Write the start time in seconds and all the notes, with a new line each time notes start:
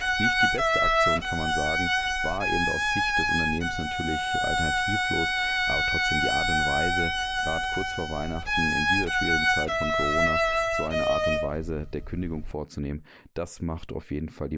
0.00 F#5
0.58 E5
1.21 F#5
2.40 G#5
3.60 F#5
8.45 G#5
9.06 F#5
9.67 E5
10.90 D#5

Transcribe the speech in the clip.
nicht die beste Aktion, kann man sagen. War eben aus Sicht des Unternehmens natürlich alternativlos. Aber trotzdem die Art und Weise, gerade kurz vor Weihnachten in dieser schwierigen Zeit von Corona, so eine Art und Weise der Kündigung vorzunehmen, das macht auf jeden Fall die